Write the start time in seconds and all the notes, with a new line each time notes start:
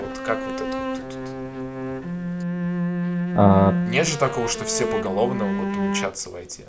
0.00 C4
1.00 C3
2.02 F3
4.08 A#3
4.53 A3
5.06 G3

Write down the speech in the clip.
Вот как вот это вот тут? А... Нет же такого, что все поголовно вот мчатся войти.